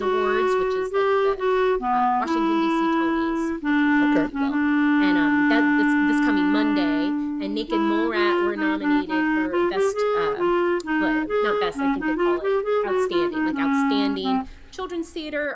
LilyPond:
\new Staff \with { instrumentName = "clarinet" } { \time 4/4 \tempo 4 = 133 fis'2 g'4 fis'4 | b4 e'2. | d'4. cis'8 d'2~ | d'1~ |
d'4 e'4 f'4 dis'8 d'8 | dis'4 f'8 g'8 gis'4 f'4 | dis'4 gis'4 cis'8 dis'8 f'8 g'8 | gis'8 fis'8 f'8 dis'8 cis'4. c'8 | }